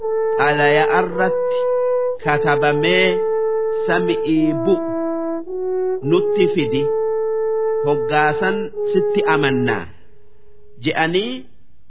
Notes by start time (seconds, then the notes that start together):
0.00 A4
1.10 B4
2.22 A4
4.34 E4
5.46 F#4
6.01 G#4
6.58 A4
8.73 G#4